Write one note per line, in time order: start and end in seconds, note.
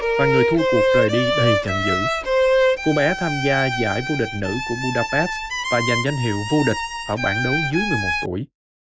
0.00 0.55 A#4
0.58 1.08 C5
1.08 1.63 D5
1.68 2.23 E5
2.25 2.76 C5
2.76 4.42 G5
4.43 5.50 A5
5.50 5.64 B5
5.64 6.05 C6
6.06 7.16 A#5
7.16 7.71 G5
7.73 8.26 G#5